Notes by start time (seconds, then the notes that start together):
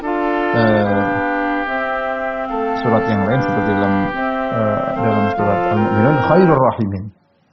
0.00 D4 F4 A4 F5
0.82 B3 D4 G4
1.66 C4 E5
2.46 A3 A4 F5
3.29 B3 D4 G4
4.12 C4 E5
4.94 A3 C5 F5
5.35 F3 F4 A4
5.75 C4 A#4 G5
6.18 E4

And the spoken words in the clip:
uh, surat yang lain seperti dalam uh, dalam surat Al-Mu'minun khairur rahimin.